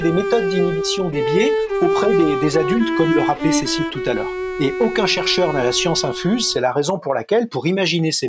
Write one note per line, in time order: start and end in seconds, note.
0.00 1.12 G4
1.12 1.68 A4
1.68 2.52 G4
2.52 2.79 F#4
2.79 3.35 E4
3.38 3.64 D4
3.64 3.92 E4
3.94 6.60 F#4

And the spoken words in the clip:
des méthodes d'inhibition des biais auprès des, des adultes, comme le rappelait Cécile tout à l'heure. Et aucun chercheur n'a la science infuse, c'est la raison pour laquelle, pour imaginer ces